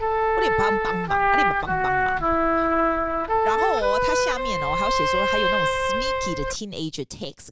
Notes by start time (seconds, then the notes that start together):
0.00 A4
1.08 G4
1.66 F#4
2.20 E4
3.28 A4
3.81 B4
4.35 C5